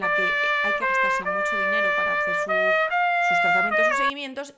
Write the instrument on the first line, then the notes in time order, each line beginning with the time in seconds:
trumpet
0.01 D5
0.81 C5
1.24 D5
2.48 D#5
2.90 F5
3.70 D#5
3.90 C#5